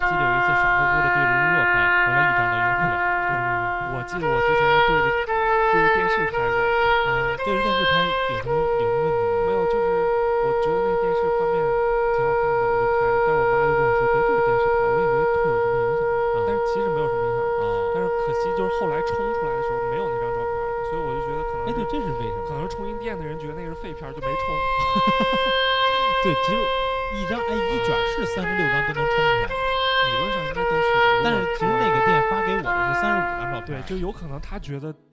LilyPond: \new Staff \with { instrumentName = "oboe" } { \time 4/4 \tempo 4 = 57 f'1 | ais'4 a'4 ais'4 c''4 | ais'1~ | ais'1~ |
ais'1~ | ais'2. c''4~ | c''2 ais'4 gis'8 ais'8 | c''4 ais'4 a'4 f'4 | }